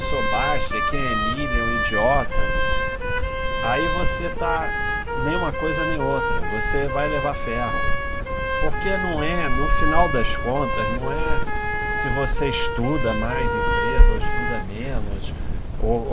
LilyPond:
\new Staff \with { instrumentName = "oboe" } { \time 4/4 \tempo 4 = 131 c''4. d''8 dis''4 d''4~ | d''4 c''4. b'8 c''4~ | c''4. ais'8 gis'4 ais'4 | c''4 ais'4 gis'4 c''4 |
cis''2 c''4 gis'4 | cis''2. c''4 | ais'4 gis'2 ais'4 | c''4 ais'2 gis'4 | }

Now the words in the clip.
sou baixa e quem é milho é um idiota, aí você tá nem uma coisa nem outra, você vai levar ferro. Porque não é, no final das contas, não é se você estuda mais empresa ou estuda menos, ou,